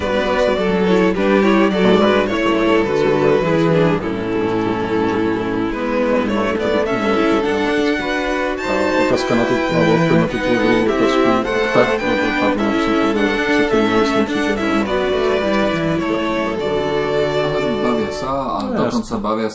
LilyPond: <<
  \new Staff \with { instrumentName = "violin" } { \time 4/4 \tempo 4 = 105 d''4. cis''8 b'8 cis''8 d''4 | cis''4 b'2 a'4~ | a'2 b'4 cis''8 d''8 | e''4 fis''2 a''4 |
g''2 fis''4 e''4 | fis''4 g''4 e''4 fis''4 | e''4 fis''8 e''8 d''2 | cis''4 d''2. | }
  \new Staff \with { instrumentName = "violin" } { \time 4/4 b'4 a'4 g'4 a'8 b'8 | cis''8 a'4. gis'4 e'4~ | e'1 | a'2 b'4 c''4 |
b'2~ b'8 a'8 g'4 | c''4 b'4 a'2~ | a'2 b'2 | a'1 | }
  \new Staff \with { instrumentName = "viola" } { \time 4/4 fis'4. e'8 d'8 e'8 fis'4 | e'4 fis'4 e'8 d'8 cis'4~ | cis'2 b4 a4~ | a8 e'8 d'4 fis'2~ |
fis'4 e'4 dis'4 e'4 | a'4 d'4 e'4 d'4 | cis'4 d'8 e'8 fis'4 e'4~ | e'4 fis'2. | }
  \new Staff \with { instrumentName = "cello" } { \time 4/4 b4 fis4 g4 fis8 gis8 | a4 d4 e4 a,4~ | a,2 gis4 a8 b8 | cis'4 d'2 dis'4 |
e'4 e4 b4 c'4 | a4 b4 cis'4 d'4 | a4 d'8 cis'8 b8 a8 g8 e8 | a4 d2. | }
>>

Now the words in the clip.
veľmi zamyslieť nad tým, prečo. Hej. Samozrejme nejaká variancia, variancia alebo teda nejaký rozptyl tam môže byť, ale, ale nemalo, by to byť, nemalo by to byť dramatické. A otázka na tú, alebo odpoveď na tú tvoju druhú otázku, ako tá, pardon, aby som to uzavrel, v podstate nemyslím si, že je normálne, že by sa zamestnanci mali platiť, baviť o platoch. Ale bavia sa a no, dokonca bavia